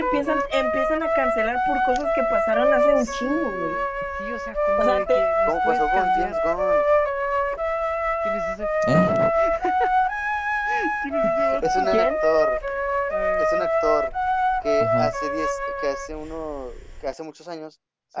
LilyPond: \new Staff \with { instrumentName = "flute" } { \time 4/4 \tempo 4 = 119 b'8 cis''8 dis''4 e''4 fis''4 | e''4 d''4 cis''2~ | cis''4 d''4 e''4 fis''4~ | fis''8 e''8 d''4 cis''4 e''4~ |
e''4 dis''4 e''4 fis''4 | gis''2 e''4 fis''8 e''8 | dis''4 cis''4 dis''4 e''4 | fis''4 e''4 cis''2 | }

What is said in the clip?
empiezan, empiezan a cancelar por cosas que pasaron hace un chingo, güey. Sí. Sí, o sea, como O sea, de te- que nos ¿Cómo pasó con. James Gunn? ¿Quién es ese? ¿Eh? ¿Quién es ese vato? Es un ¿Quién? actor, A ver, es un actor que Ajá. hace 10, que hace uno, que hace muchos años sí.